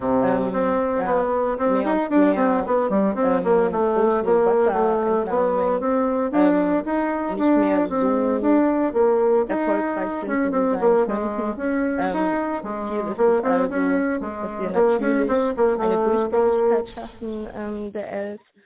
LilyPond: \new Staff \with { instrumentName = "bassoon" } { \time 4/4 \tempo 4 = 114 c4 c'4 b4 c'8 dis'8 | d'8 c'8 b8 g8 c'8 ais8 a4 | ais4 a4 b4 c'4 | d'4 dis'4 d'4 c'4 |
d'4 ais4 dis'4. cis'8 | c'8 ais8 gis4 cis'4 dis'4 | gis4 ais8 c'8 cis'4 gis4 | ais8 cis'8 c'8 ais8 a4 ais4 | }